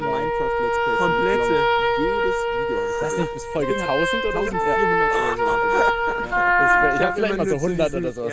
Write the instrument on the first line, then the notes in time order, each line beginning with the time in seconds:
oboe
0.00 A#4
3.61 C5
4.52 A4
5.36 A#4
6.31 F4